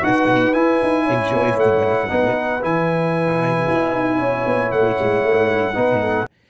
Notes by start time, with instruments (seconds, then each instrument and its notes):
0.00 tuba D#4, trombone F#4, horn B4, trumpet F#5
0.53 trombone E4, tuba E4, trumpet G#5
0.82 tuba D#4
1.03 tuba C#4, horn C#5
1.33 tuba B3
1.56 tuba A3, trumpet F#5
2.08 tuba B3, trombone D#4, horn B4
2.61 tuba E3, trombone E4, trumpet G#5
3.67 tuba E4
3.92 tuba D#4
4.17 tuba C#4, horn C#5
4.45 tuba B3
4.71 tuba A3, trumpet F#5
4.99 tuba G#3
5.23 tuba A3
5.74 tuba B3, trombone D#4, horn B4
6.00 horn A4